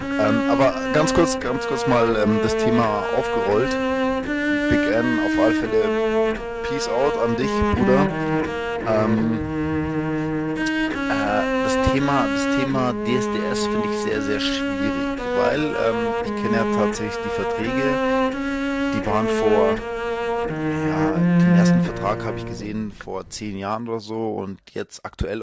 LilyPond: \new Staff \with { instrumentName = "cello" } { \time 4/4 \tempo 4 = 85 cis'4 c'4 ais4 a4 | ais4 c'4 d'4 dis'4 | a4 ais4. gis8 g8 dis8 | ais8 ais,8 dis2 dis'8 cis'8 |
c'4 cis'4 gis2 | cis'4. b8 ais4 gis4 | ais4 c'4 cis'4 a4 | ais4 dis4 f4 ais,4 | }